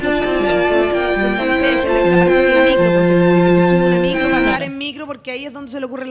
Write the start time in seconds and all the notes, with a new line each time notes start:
0.00 D4 F4 D5 A5
0.25 C4
0.44 A#3
0.68 A3
0.91 A#3 G5
1.14 G3
1.37 C4 E4 C5
1.61 A#3
1.83 A3 F4 A5
2.04 F3
2.28 C4 G5
2.53 E4
2.75 F3 F4 A5
4.11 C4 E4 G5
4.35 A#4